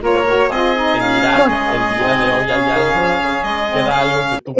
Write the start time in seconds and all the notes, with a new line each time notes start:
0.00 A#3 F4 A#4 C#5
0.27 F#4
0.49 C4 F4 G#4 D#5
0.75 D#4
0.99 C#4 F5
1.24 C#4
1.48 G#3 D#5
1.95 G#2 C4
2.47 C#3 C#4 F5
2.73 D#3
2.93 F3
3.22 C#3
3.43 G#3 D#5
3.68 C4
3.91 C#3 C#4 F5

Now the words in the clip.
interrumpa, ¿en Irak el día de hoy hay algo? ¿Queda algo que tú